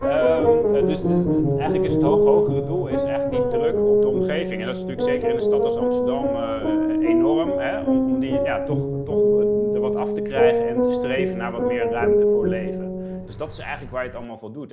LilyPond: \new Staff \with { instrumentName = "tuba" } { \time 4/4 \tempo 4 = 145 cis'8 b8 ais8 gis8 fis8 f8 dis8 cis8 | fis8 dis8 gis4 cis4 cis'4 | b8 ais8 gis4 fis2 | b8 ais8 gis8 ais8 b4 cis'4 |
dis'4 e'4 cis'4 c'4 | cis'4 cis4 gis2~ | gis4 ais4 b4 fis4 | b8 ais8 gis4 fis2 | }